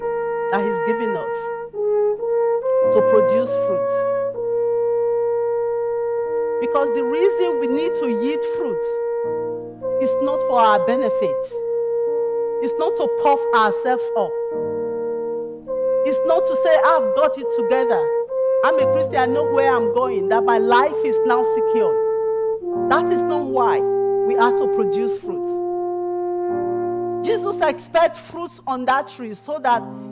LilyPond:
\new Staff \with { instrumentName = "horn" } { \time 4/4 \tempo 4 = 69 ais'2 gis'8 ais'8 c''4 | cis''4 ais'2.~ | ais'2.~ ais'16 c''8.~ | c''4~ c''16 ais'2~ ais'8.~ |
ais'2 c''2 | ais'4 c''4 ais'4 g'4 | a'2 f'4 g'4~ | g'4 f'2. | }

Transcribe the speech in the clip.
that he's given us to produce fruits. Because the reason we need to eat fruit is not for our benefit, it's not to puff ourselves up. It's not to say, I've got it together. I'm a Christian, I know where I'm going, that my life is now secured. That is not why we are to produce fruit. Jesus expects fruits on that tree so that